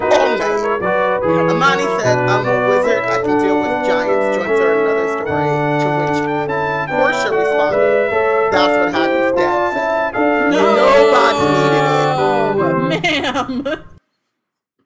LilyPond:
<<
  \new Staff \with { instrumentName = "trumpet" } { \time 4/4 \tempo 4 = 148 b'4. cis''8 d''4 cis''4~ | cis''4 b'4 d''4 e''4 | fis''2 e''2~ | e''4 fis''2~ fis''8 g''8 |
a''4 g''4 fis''4 e''4~ | e''4 f''4 g''4 a''4~ | a''4 f''4 e''2 | d''2 b'4 c''4 | }
  \new Staff \with { instrumentName = "horn" } { \time 4/4 fis'4 gis'8 ais'8 b'2 | ais'4 fis'4 b'4. a'8~ | a'4 b'2 a'4~ | a'1~ |
a'4 b'8 cis''8 d''2 | cis''4 d''4 c''4. d''8 | e''4 d''2 cis''4 | a'2 g'2 | }
  \new Staff \with { instrumentName = "trombone" } { \time 4/4 dis'4 e'4 fis'4 gis'4 | fis'8 e'8 d'4 fis'4 e'4 | d'2. cis'4~ | cis'4 d'2. |
e'4 d'8 e'8 fis'8 d'8 b'4 | a'2 g'4 f'4 | e'4 a'4 ais'4 a'8 g'8 | fis'2 d'4 c'4 | }
  \new Staff \with { instrumentName = "tuba" } { \time 4/4 b8 ais8 gis4 fis4 e4 | fis4 b,4 b4 cis'4 | d'4 b4 g4 a4~ | a4 d2 d'4 |
cis'4 b4 a4 gis4 | a4 d'4 e'4 f'4 | cis'4 d'4 g4 a4 | d2 g4 e4 | }
>>